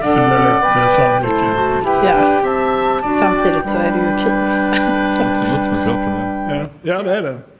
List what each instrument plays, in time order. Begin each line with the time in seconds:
0.00 bassoon D4, clarinet A4, oboe D5, flute F#5
0.30 bassoon C#4
0.60 bassoon B3, clarinet B4, flute G5
1.21 bassoon A3, clarinet E4, oboe C5, flute A5
1.54 clarinet F#4
1.81 bassoon E4, clarinet G4, oboe B4, flute G5
2.14 bassoon D4
2.42 bassoon C4, oboe E5, flute A5
3.02 bassoon D4, clarinet F#4, oboe D5
3.35 flute G5
3.64 bassoon G3, clarinet D4, oboe B4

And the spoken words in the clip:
Det blir lite för mycket. Ja. Samtidigt så är det ju kul. det låter, låter som ett bra problem. Ja, ja det är det.